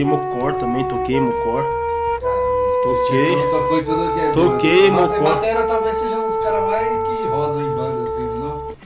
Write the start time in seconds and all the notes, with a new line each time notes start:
0.00 F#4
1.11 A#4
2.20 B4
3.83 A4
4.36 G#4
5.47 A4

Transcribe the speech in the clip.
emocore também, toquei emocore. Caramba. Toquei. Tocou em tudo que é Toquei, banda. Bate- mocó. Batera talvez sejam os caras mais que rodam em banda assim, não?